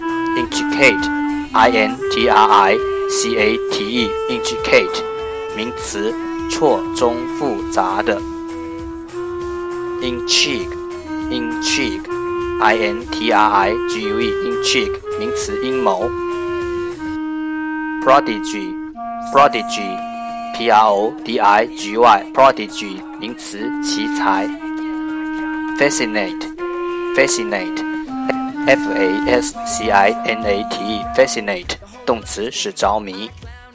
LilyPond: \new Staff \with { instrumentName = "clarinet" } { \time 4/4 \tempo 4 = 61 e'8 d'4 c'8 g'2 | a'2 e'2~ | e'4~ e'16 f'2 dis'8.~ | dis'16 f'4 dis'8 f'8 g'4 gis'8 g'16~ |
g'16 f'4 dis'2 ais8.~ | ais4~ ais16 dis'2~ dis'8. | d'4 dis'2 f'4 | dis'8 c'8 d'4 ais2 | }